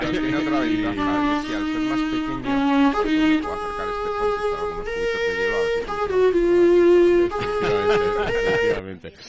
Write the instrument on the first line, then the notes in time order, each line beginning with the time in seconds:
viola
0.01 D#4
0.96 D4
1.43 D#4
2.44 C#4
2.93 G#4
3.04 D#4
3.43 G#4
4.86 A#4
5.87 G#4
6.09 F#4
6.32 F4
7.30 G#4
8.28 A#4